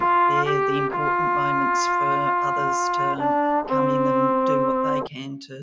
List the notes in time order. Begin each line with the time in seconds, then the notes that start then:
0.00 F4
0.45 G4
0.92 F4
3.19 D4
3.67 C4